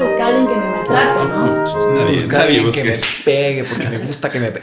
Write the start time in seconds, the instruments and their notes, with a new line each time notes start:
0.00 tuba G3, trombone D#4, horn A#4, trumpet D#5
0.19 trumpet C#5
0.41 tuba G#3, horn G#4, trumpet C5
0.85 tuba C#3, trombone F4, trumpet A#4
1.29 tuba D#3, trombone D#4, horn G4
1.72 tuba G#3, horn G#4, trumpet C5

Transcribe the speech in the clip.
buscar a alguien que me maltrate, ¿no? pues, Nadie, Buscar nadie alguien busca que me pegue, porque me gusta que me pegue.